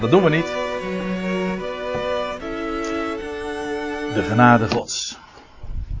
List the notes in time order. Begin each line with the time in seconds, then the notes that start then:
0.00 B3 F#4 B4 D5
0.79 F#3 C#5
1.21 A#4
1.57 B3 B4 D5
2.39 C#4 E4 A4 E5
3.17 D4 F#5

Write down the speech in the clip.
dat doen we niet. De genade Gods.